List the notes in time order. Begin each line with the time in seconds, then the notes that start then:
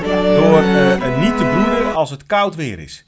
0.00 F#3 D4 A4 D5
0.51 C#4 F#5
0.97 G#3 B3 B4 E5